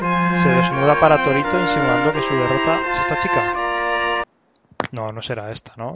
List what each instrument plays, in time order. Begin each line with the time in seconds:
0.00 cello F3, trombone F4, trumpet C5, violin G#5
0.70 cello A#3, trumpet C#5, violin G5
1.06 cello C4, trumpet C5
1.43 cello D4, trumpet A#4, violin F5
2.13 cello E4, trombone G4, trumpet C5, violin A#5
2.82 trombone F4, cello F4, violin A5
3.54 cello A#3, trumpet D5, violin A#5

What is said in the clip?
Se desnuda para Torito insinuando que su derrota es esta chica. No, no será esta, ¿no?